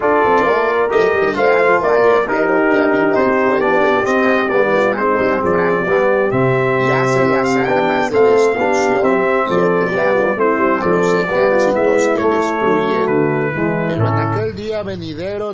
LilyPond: <<
  \new Staff \with { instrumentName = "trumpet" } { \time 4/4 \tempo 4 = 133 d''2 dis''4 f''4 | d''4 ais'2 c''4 | d''4 dis''4 d''4 c''4 | d''2 e''2~ |
e''8 f''8 g''4 f''2 | e''4 d''2 c''4 | d''2 e''4 cis''4~ | cis''4 b'2 a'4 | }
  \new Staff \with { instrumentName = "horn" } { \time 4/4 a'4 ais'2 c''4 | ais'4 g'2.~ | g'2~ g'8 f'8 dis'4 | gis'4 g'2.~ |
g'2 a'4 g'4~ | g'4 a'4 g'8 f'8 e'4 | a'4 g'8 f'8 e'2 | fis'2 e'2 | }
  \new Staff \with { instrumentName = "trombone" } { \time 4/4 f'2 g'4 f'4~ | f'4 dis'2. | d'4 c'4 b4 c'4~ | c'4 b4 c'2~ |
c'4 d'4 c'4 d'4 | c'2 b4 c'4~ | c'4 b2 a4~ | a2 gis4 cis'4 | }
  \new Staff \with { instrumentName = "tuba" } { \time 4/4 d'8 c'8 ais4 a8 g8 a4 | ais4 dis'4 d'4 c'4 | b4 c'4 g4 gis8 g8 | f4 g4 c2 |
c'4 b4 a4 b4 | c'4 f4 g4 a8 g8 | f4 g4 gis4 a4 | fis4 d4 e4 a,4 | }
>>